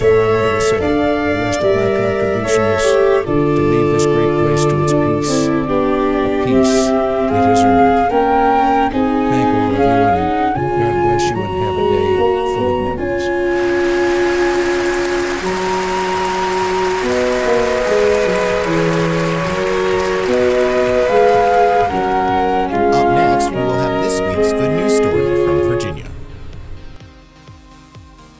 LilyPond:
<<
  \new Staff \with { instrumentName = "flute" } { \time 4/4 \tempo 4 = 74 e''4 f''4 e''2 | d''1 | e''4 f''4 g''4 gis''4 | f''8 fis''8 gis''4 ais''2 |
gis''2. ais''4~ | ais''4 dis''2 cis''4~ | cis''4 dis''4 f''4 fis''4 | f''4 dis''2 cis''4 | }
  \new Staff \with { instrumentName = "violin" } { \time 4/4 cis''4 d''2 cis''4 | a'2. g'4~ | g'4 gis'4 ais'4 gis'4~ | gis'4 cis''2.~ |
cis''1~ | cis''4 b'2. | ais'4 b'2 ais'4 | f'4 ais'4 gis'2 | }
  \new Staff \with { instrumentName = "viola" } { \time 4/4 a'2 ais'4 a'8 g'8 | f'2~ f'8 e'8 d'4 | c'2 cis'4 dis'4 | cis'8 dis'8 f'4 fis'2 |
f'2. fis'4~ | fis'2 gis'2 | fis'2 gis'4 cis'4~ | cis'2 c'4 f'4 | }
  \new Staff \with { instrumentName = "tuba" } { \time 4/4 a4 d'4 g4 a4 | d2 d'8 c'8 b4 | c'2 ais4 c'4 | cis'4 cis4 fis8 gis8 ais8 b8 |
cis'2. fis4~ | fis4 b8 ais8 gis8 fis8 e4 | fis4 b4 gis4 fis4 | gis4 fis4 gis4 cis4 | }
>>